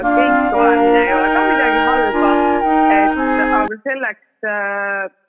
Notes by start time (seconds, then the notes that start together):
0.00 A#3 D4 F4 F5
0.24 C4
0.53 A#3 D4 A#4
1.05 D#4 G5
2.10 D4 F4 G#5
2.60 D#4 G5
3.14 C4 G#4 G#5